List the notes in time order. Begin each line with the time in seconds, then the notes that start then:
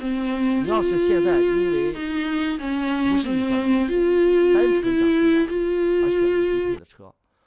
0.00 C4
0.65 F4
1.94 D#4
2.58 C#4
3.24 C4
3.88 F4
4.83 E4
5.48 F4